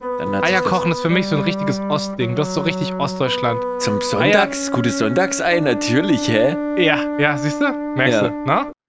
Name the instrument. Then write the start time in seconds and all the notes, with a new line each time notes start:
bassoon
0.00 B3
1.08 G3
2.18 F#3
3.23 B3
4.35 C#4
5.48 D4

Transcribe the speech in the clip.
Eier kochen ist für mich so ein richtiges Ostding. Das ist so richtig Ostdeutschland. Zum Sonntags, gutes Sonntagsei, natürlich, hä? Ja, ja, siehst du? Merkst Ja. du, ne?